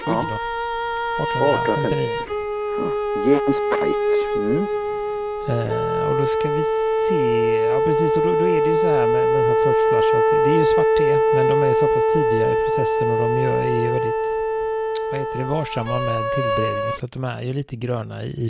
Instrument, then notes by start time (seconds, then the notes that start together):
violin
0.00 A#4
2.27 G#4
5.68 A4
15.85 C#5